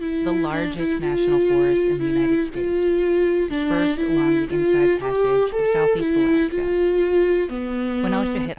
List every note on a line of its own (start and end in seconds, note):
0.00 0.50 E4
0.51 0.76 D4
0.78 1.01 E4
1.01 2.00 F4
2.00 2.50 E4
2.54 3.50 F4
3.50 3.97 D4
3.97 4.47 E4
4.50 5.00 F4
5.00 5.50 G4
5.51 6.00 A4
6.00 6.50 E4
6.50 7.49 F4
7.49 8.49 B3